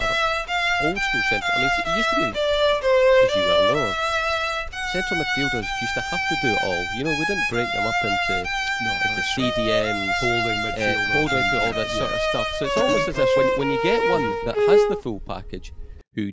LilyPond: \new Staff \with { instrumentName = "violin" } { \time 4/4 \tempo 4 = 128 e''4 f''4 g''4 f''4 | e''4 d''4 c''4 d''4 | e''2 fis''2 | g''2. gis''4 |
f''2 g''2 | dis''4 f''2 g''4 | f''4 dis''2 cis''4 | c''4 ais'2 gis'4 | }